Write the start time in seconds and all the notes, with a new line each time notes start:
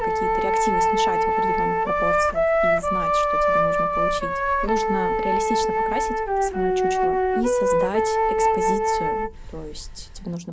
0.00 A4
1.85 D5
2.34 E5
2.82 D5
4.20 C#5
4.67 A4
6.26 G4
6.51 F#4
7.42 B4
7.93 A4